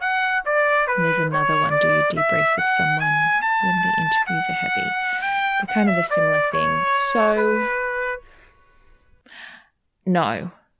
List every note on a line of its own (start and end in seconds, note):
0.00 0.43 F#5
0.45 0.87 D5
0.87 1.29 B4
1.31 1.70 C#5
1.70 2.12 D5
2.15 2.57 E5
2.57 3.00 F#5
3.00 3.41 G#5
3.41 4.26 A5
4.26 5.21 F#5
5.21 5.64 G5
5.67 5.86 F#5
5.86 6.08 E5
6.10 6.52 D5
6.52 7.36 C#5
7.36 8.21 B4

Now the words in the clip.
And there's another one. Do you debrief with someone when the interviews are heavy? They're kind of the similar thing. So, no,